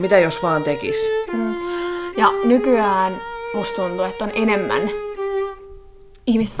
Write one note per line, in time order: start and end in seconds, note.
0.00 0.85 A#4
0.85 1.27 A4
1.28 2.13 F4
2.13 2.55 G4
2.55 2.98 G#4
2.98 4.27 A#4
4.30 5.15 G#4
5.15 5.58 G4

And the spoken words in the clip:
mitä jos vaan tekis? Mm. Ja nykyään musta tuntuu, että on enemmän ihmiset